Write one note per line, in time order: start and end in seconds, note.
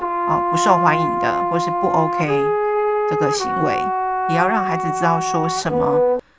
0.00 2.26 F4
2.26 3.39 G#4
3.39 5.66 F#4
5.68 6.20 B3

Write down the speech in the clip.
哦不受欢迎的或是不 OK 这个行为，也要让孩子知道说什么